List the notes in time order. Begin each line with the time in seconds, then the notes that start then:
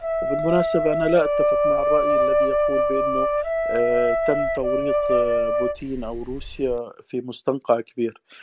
0.00 E5
1.15 D5
3.43 E5
4.62 D5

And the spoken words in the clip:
وبالمناسبة أنا لا أتفق مع الرأي الذي يقول بأنه آه، تم توريط آه، بوتين أو روسيا في مستنقع كبير.